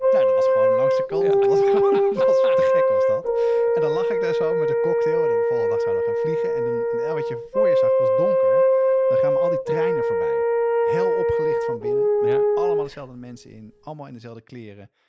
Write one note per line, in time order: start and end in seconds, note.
0.00 1.07 C5
1.10 2.15 G4
2.15 3.22 C5
3.24 7.53 A#4
7.53 9.66 C5
9.66 11.80 A#4
11.81 12.88 G#4